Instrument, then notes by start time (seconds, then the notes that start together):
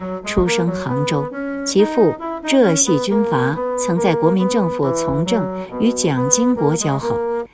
bassoon
0.00 F#3
0.23 G#3
0.45 A#3
0.66 F#3
0.87 B3
1.30 C#4
1.77 D#4
2.19 E4
2.43 D#4
2.60 C#4
2.85 B3
3.09 A#3
3.54 B3
3.95 A#3
4.37 B3
4.81 E3
5.25 F#3
5.68 B2
6.15 B3
6.55 A#3
6.80 G#3
7.01 A#3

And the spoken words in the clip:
出生杭州，其父浙系军阀，曾在国民政府从政，与蒋经国交好。